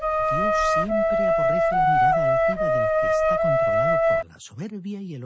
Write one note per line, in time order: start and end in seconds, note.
0.00 0.85 D#5
0.88 1.71 E5
1.71 2.12 F#5
2.12 2.54 E5
2.55 3.37 D#5
3.37 4.22 E5